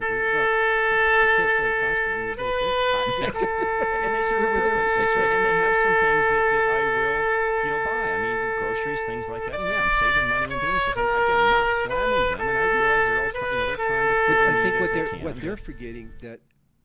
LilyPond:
\new Staff \with { instrumentName = "oboe" } { \time 4/4 \tempo 4 = 126 a'1~ | a'4 b'2 a'4~ | a'1~ | a'1~ |
a'1 | d''2 cis''4 ais'4~ | ais'4 b'4 a'2 | b'4 a'2. | }